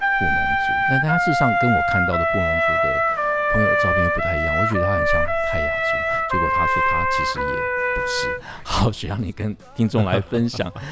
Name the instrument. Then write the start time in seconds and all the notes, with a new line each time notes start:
trumpet
0.00 G5
1.07 F5
2.11 E5
3.16 D5
4.18 E5
4.74 D5
5.26 E5
6.30 C5
7.36 B4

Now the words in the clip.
布农族，但他事实上跟我看到的布农族的朋友的照片又不太一样，我就觉得他很像泰雅族，结果他说他其实也不是。好，雪阳，你跟听众来分享，